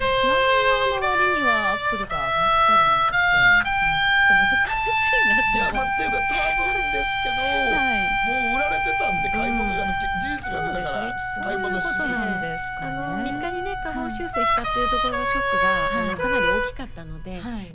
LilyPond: \new Staff \with { instrumentName = "oboe" } { \time 4/4 \tempo 4 = 115 c''2 d''2 | e''2 f''4 g''4~ | g''4 a''2 g''4~ | g''1~ |
g''1 | fis''1~ | fis''2.~ fis''8 e''8 | dis''4 cis''2 b'4 | }